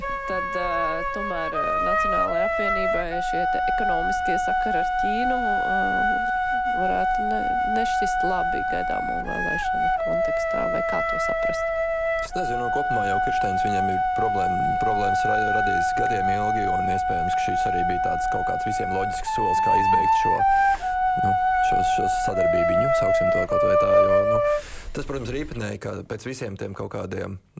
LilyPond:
\new Staff \with { instrumentName = "flute" } { \time 4/4 \tempo 4 = 78 cis''2 dis''4 e''4 | fis''1~ | fis''1 | gis''8 fis''8 e''2. |
fis''1~ | fis''1~ | fis''4 a''4. g''8 fis''4~ | fis''4 e''4. d''4. | }